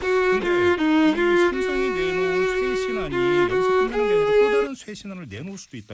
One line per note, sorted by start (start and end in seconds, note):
0.01 0.40 F#4
0.43 0.78 F4
0.78 1.16 D#4
1.16 1.52 F4
1.52 3.08 F#4
3.11 3.49 F4
3.49 3.88 F#4
3.92 4.67 G#4